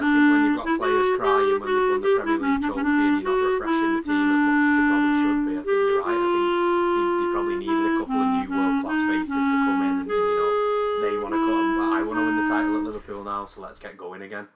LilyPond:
\new Staff \with { instrumentName = "clarinet" } { \time 4/4 \tempo 4 = 149 d'4. e'8 fis'4 g'4 | fis'4 g'8 e'8 cis'8 d'16 cis'16 d'4 | fis'4 e'4 d'2~ | d'2 g'4 f'4~ |
f'2. e'4 | c'4 cis'4 dis'4 cis'4~ | cis'4 gis'2. | e'2 dis'2 | }